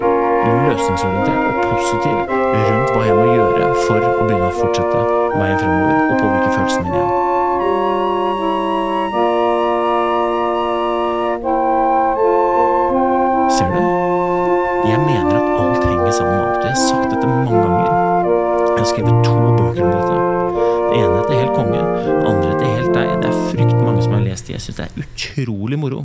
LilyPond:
<<
  \new Staff \with { instrumentName = "flute" } { \time 4/4 \tempo 4 = 79 ais'4 f''2 e''4 | f''2 d''4 g''4~ | g''4 a''4 ais''2~ | ais''2. g''4 |
a''4 g''4 a''2~ | a''4 g''2 f''4 | d''4 ais'4 c''4 d''4~ | d''4 c''2 ais'4 | }
  \new Staff \with { instrumentName = "saxophone" } { \time 4/4 f'4 ais'2 c''4~ | c''2 ais'2 | c''4 cis''2. | d''2. c''4~ |
c''1 | d''2 c''8 ais'8 a'4 | ais'4 f'4 a'4 ais'4~ | ais'8 gis'8 g'4 f'8 dis'8 d'4 | }
  \new Staff \with { instrumentName = "saxophone" } { \time 4/4 cis'4. dis'8 f'4 g'4 | f'2. dis'4~ | dis'4 f'2 e'4 | f'2. e'4 |
f'4. e'8 f'2~ | f'2 e'4 f'4~ | f'4 d'4 f'2 | ais2 a4 f4 | }
  \new Staff \with { instrumentName = "tuba" } { \time 4/4 ais4. c'8 cis'4 c'8 ais8 | a2 ais4 dis'4 | c'4 cis'4 g2 | ais1 |
a8 ais8 c'4 f4 f'8 e'8 | d'8 c'8 ais4 c'4 f4 | ais4 ais,4 f4 ais8 gis8 | g8 f8 dis4 f4 ais,4 | }
>>